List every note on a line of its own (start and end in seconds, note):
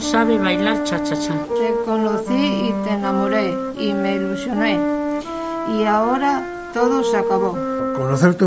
0.00 1.48 D4
1.48 1.85 A#3
1.85 2.22 A3
2.25 3.00 G3
3.00 3.74 C4
3.74 4.49 C#4
4.54 5.23 D4
5.23 5.98 E4
6.00 6.75 F4
6.75 7.50 A#3
7.52 8.23 C4